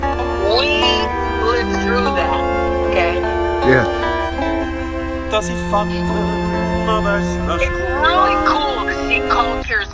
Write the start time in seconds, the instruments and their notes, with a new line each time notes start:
0.00 cello A#3, viola F4, violin D5 A5
0.56 cello A3
1.08 cello A#3, viola E4, violin G4 G5
1.60 cello G3
2.15 viola F4, violin C5 F5
2.21 cello A3
2.71 violin G5
3.24 cello A#3, violin D5
4.28 cello C4, viola E4, violin C5
5.37 cello F3, viola F4, violin A5
7.50 cello F4, violin C5
8.05 cello D#4
8.59 cello C#4, violin G#4 F5
9.11 cello C4, viola D#4